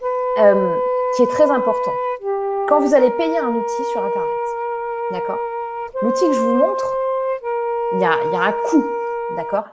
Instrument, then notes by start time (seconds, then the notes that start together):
saxophone
0.00 B4
2.19 G4
2.94 A#4
5.93 C5
7.41 A#4